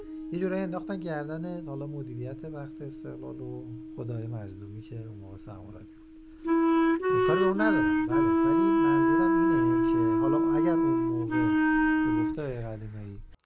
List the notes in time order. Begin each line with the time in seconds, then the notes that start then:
0.00 D#4
6.44 E4
6.99 F#4
7.54 D#4
8.07 E4
11.27 D#4